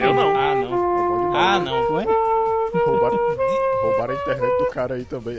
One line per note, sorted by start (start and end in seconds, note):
0.00 0.66 G4
0.66 1.68 F4
1.69 2.03 A#4
2.03 2.70 A4
2.70 3.36 A#4
3.36 4.03 C5
4.05 4.37 C#5
4.37 4.71 B4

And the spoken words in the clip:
Eu não. Ah, não. É bom demais. Ah, né? não. Ué? Roubaram, roubaram a internet do cara aí também.